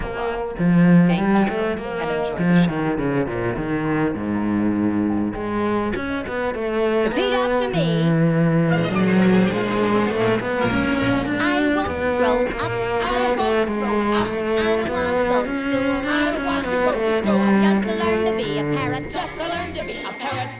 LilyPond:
\new Staff \with { instrumentName = "cello" } { \time 4/4 \tempo 4 = 101 ais4 f4 g8 a8 ais4 | f8 dis8 cis8 ais,8 dis4 gis,4~ | gis,4 gis4 cis'8 b8 a4 | b4 e2 fis4 |
gis4 a8 b8 cis'4 d'4 | b4 ais4 b8 a8 gis4 | a4 b4 cis'4 d'8 cis'8 | b8 a8 g4 a4 d4 | }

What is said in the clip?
below. Thank you and enjoy the show. Repeat after me. Grow up. I won't grow up. I don't want to go to school. I don't want to go to school. Just to learn to be a parrot. Just to learn to be a parrot.